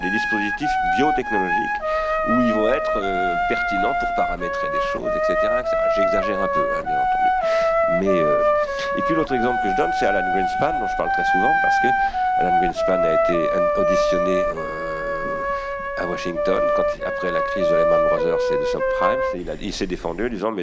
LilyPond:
\new Staff \with { instrumentName = "flute" } { \time 4/4 \tempo 4 = 99 gis''4 fis''4 gis''4 dis''4~ | dis''4 f''2~ f''16 cis''8.~ | cis''16 dis''4 e''4 cis''4 fis''8.~ | fis''16 e''4 d''4 cis''4 fis''8.~ |
fis''2~ fis''16 g''4.~ g''16 | fis''4 e''4 d''2 | cis''2. d''4 | cis''4 d''4 b'4 c''4 | }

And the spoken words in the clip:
des dispositifs biotechnologiques où ils vont être euh, pertinents pour paramétrer des choses, etc. J'exagère un peu, hein, bien entendu. Mais euh, et puis l'autre exemple que je donne, c'est Alan Greenspan, dont je parle très souvent parce que Alan Greenspan a été auditionné euh, à Washington après la crise de Lehman Brothers et de subprime, il, s'est défendu en disant mais